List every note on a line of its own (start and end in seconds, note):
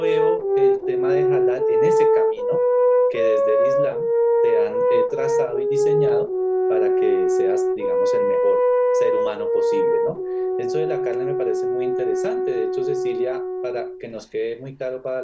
0.00 0.39 A4
0.40 0.79 G4
0.82 1.57 F#4
1.57 2.35 A4
2.37 3.13 B4
3.13 3.91 C#5
3.92 4.70 A#4
4.70 5.09 B4
5.09 5.48 A#4
5.49 6.26 G#4
6.26 7.79 F#4
7.79 9.34 B4
9.36 10.14 A#4
10.15 14.04 F#4